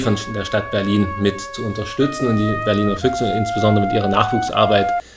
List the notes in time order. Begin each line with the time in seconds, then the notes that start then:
0.02 C#5
1.99 D#5
3.00 F5
4.00 F#5
4.52 F5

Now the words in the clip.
von der Stadt Berlin mit zu unterstützen. Und die Berliner Füchse, insbesondere mit ihrer Nachwuchsarbeit,